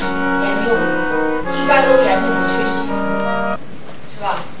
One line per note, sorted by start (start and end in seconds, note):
0.00 0.70 F#3
0.00 0.70 C#4
0.00 1.42 F#4
0.00 0.69 A#4
0.71 1.06 F3
0.71 1.43 D#4
0.71 1.44 B4
1.08 1.41 D#3
1.41 2.13 F3
1.41 3.22 C#4
1.41 2.12 G#4
1.41 1.79 C#5
1.80 2.15 B4
2.12 2.85 F#3
2.12 2.83 F#4
2.12 2.86 A#4
2.87 3.56 G3
2.87 3.56 A#4
2.87 3.56 D#5
3.22 3.56 A#3